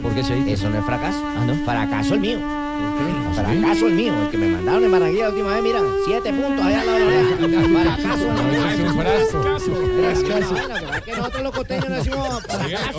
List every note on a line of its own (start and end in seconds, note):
0.00 0.56 C#4
0.59 1.69 D4
1.69 2.24 C#4
2.24 3.49 D4
3.49 4.04 E4
4.04 4.31 D4
4.32 4.58 E4
4.58 5.13 F#4
5.17 6.26 G4
6.26 6.81 C#4
6.81 7.36 F#4
7.37 7.93 E4
7.95 9.04 D4
9.04 9.31 A4
9.32 9.59 G4
9.59 10.70 F#4